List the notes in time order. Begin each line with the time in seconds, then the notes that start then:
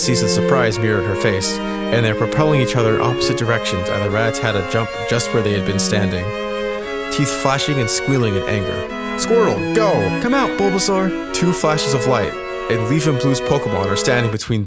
0.00 F3 F4 A4 C5
0.70 A#3 A#4 C#5
1.03 G#3
1.37 G3 D#4 D#5
2.08 G#3 G#4 C5
2.74 C#3 F4 C#5
3.41 G#3 G#4 C5 D#5
4.09 C#4 C#5 F5
4.46 C4
4.78 A#3 A#4
5.14 G#3
5.48 F#3 D#5
6.13 G#3 G#4 C5
6.80 C#4 C#5 E5
7.51 A#3 F#4 F#5
8.19 B3 B4 D#5
8.56 A3
8.89 G#3 B3 E5
9.21 F#3
9.55 E3 E4 G#5
9.91 C#4
10.25 B3 D#4 F#5
10.58 C#4
10.74 D#4
10.92 C#4 E4 E5
11.26 F#4 A#4
11.61 G#3 G#4 B4
12.28 A#3 F#4 C#5
12.97 B3 B4 D#5
13.64 G#3 G#4 E5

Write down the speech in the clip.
sees the surprise mirror in her face, and they're propelling each other in opposite directions as the Rattata jump just where they had been standing teeth flashing and squealing in anger. Squirtle, go! Come out, Bulbasaur! Two flashes of light, and Leaf and Blue's Pokemon are standing between